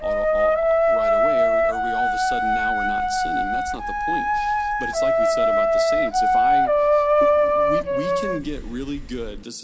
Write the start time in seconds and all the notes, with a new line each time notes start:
0.00 D#5
0.55 E5
1.71 F#5
3.77 G#5
4.93 E5
6.10 F#5
6.66 D5
7.84 C#5